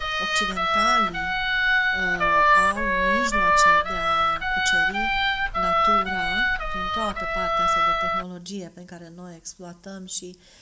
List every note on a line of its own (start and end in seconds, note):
0.00 0.54 D#5
0.55 1.10 E5
1.13 2.19 F#5
2.19 2.74 D5
2.75 3.30 C#5
3.30 3.84 D5
3.84 4.39 E5
4.40 4.93 F#5
4.93 5.48 G5
5.54 6.05 E5
6.05 6.59 F#5
6.59 7.14 D#5
7.15 8.23 E5